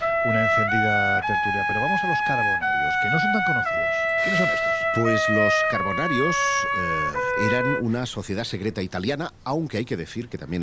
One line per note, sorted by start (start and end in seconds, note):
0.00 0.68 E5
0.68 1.20 F#5
1.21 2.61 G#5
2.61 3.65 F#5
3.65 5.04 E5
5.04 5.73 D#5
5.73 7.12 C#5
7.14 7.84 B4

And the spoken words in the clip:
una encendida tertulia. Pero vamos a los carbonarios, que no son tan conocidos. ¿Quiénes son estos? Pues los carbonarios eh, eran una sociedad secreta italiana, aunque hay que decir que también